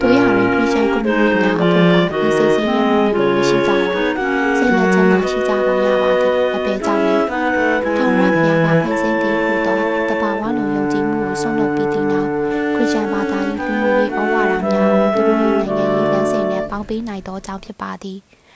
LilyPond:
<<
  \new Staff \with { instrumentName = "clarinet" } { \time 4/4 \tempo 4 = 115 ais'2 c''4 d''4 | dis''2 cis''2 | fis''2 dis''2~ | dis''4 e''4 fis''4 gis''4~ |
gis''4 a''2. | fis''1~ | fis''2 g''4 fis''4 | e''2 d''2 | }
  \new Staff \with { instrumentName = "horn" } { \time 4/4 f'4. g'8 gis'2 | ais'4 gis'2. | fis'8 gis'8 ais'4 b'2~ | b'4 gis'4 b'2~ |
b'4 cis''2. | a'1~ | a'2 b'4 fis'4 | b'4 a'8 g'8 fis'2 | }
  \new Staff \with { instrumentName = "clarinet" } { \time 4/4 cis'2 dis'4 f'4 | fis'4 c'4 f'4. dis'8 | cis'4 fis'2.~ | fis'4 e'4 dis'4 e'4~ |
e'1 | d'1~ | d'1~ | d'4 cis'4 a2 | }
  \new Staff \with { instrumentName = "cello" } { \time 4/4 ais,4 ais4 gis8 fis8 f4 | dis4 gis4 cis4 cis'8 b8 | ais4 fis4 b2~ | b4 cis'4 b8 a8 gis8 fis8 |
e4 a2. | d1 | d'4 cis'4 b4 a4 | g4 a4 d2 | }
>>